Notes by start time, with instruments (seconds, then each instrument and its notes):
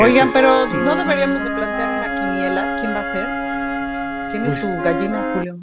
0.00 bassoon C#3, clarinet F4, oboe G#4, flute C#5
0.33 bassoon D#3, clarinet D#4
0.68 bassoon F3, clarinet C#4
1.03 bassoon F#3
1.36 bassoon G#3, flute D#5
1.69 clarinet C4
2.03 bassoon C#3, clarinet C#4, flute F5
4.75 bassoon C#4, clarinet F4
5.09 bassoon C4, clarinet D#4